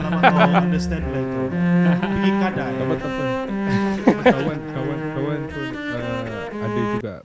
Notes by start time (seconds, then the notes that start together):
0.01 F3
1.01 C3
1.50 F3
1.99 G3
2.52 C3
3.00 C4
3.48 G3
4.00 G#3
4.27 A#3
4.50 D#3
5.50 D#4
5.74 D4
6.00 C4
6.28 A#3
6.51 G#3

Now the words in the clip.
lama kau understand lah itu. Pergi kadai. Tak apa, tak apa. Kawan, kawan, kawan pun uh, ada juga